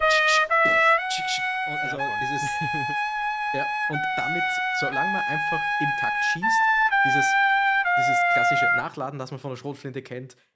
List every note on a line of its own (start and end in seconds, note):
0.00 0.48 D#5
0.49 0.97 E5
0.97 1.96 F#5
1.97 3.93 G#5
3.93 4.91 F#5
4.91 6.39 G#5
6.41 6.90 A5
6.90 7.84 G5
7.84 8.83 F5